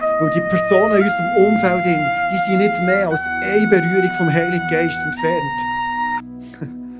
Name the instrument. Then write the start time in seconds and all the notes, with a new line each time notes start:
trumpet
0.00 D#5
0.99 F5
3.09 F#5
5.16 A#5